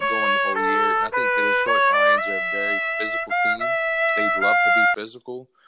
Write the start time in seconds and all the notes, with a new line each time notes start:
0.00 C#5
0.55 A4
1.12 B4
1.66 C#5
1.92 D5
2.17 E5
3.29 F5
3.59 E5
4.40 F5